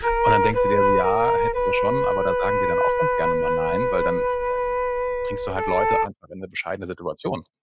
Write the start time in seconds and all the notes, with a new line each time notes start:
0.02 A#4
0.53 B4
1.03 A#4
1.53 B4
5.55 A4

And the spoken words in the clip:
Und dann denkst du dir so, ja, hätten wir schon, aber da sagen wir dann auch ganz gerne mal nein, weil dann äh, bringst du halt Leute einfach in eine bescheidene Situation.